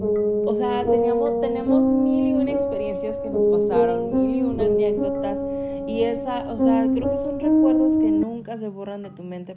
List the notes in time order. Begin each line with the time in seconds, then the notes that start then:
0.00 G#3
0.85 A#3
1.66 C4
2.50 C#4
3.33 G#3
3.72 A#3
4.11 C4
4.58 G#3
4.97 C#4
6.58 C4
7.01 C#4
7.42 D#4